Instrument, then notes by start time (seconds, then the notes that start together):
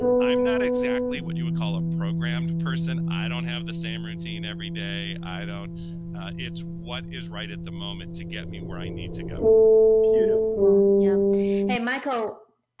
tuba
0.00 B3
1.14 E3
9.41 A3
10.56 G3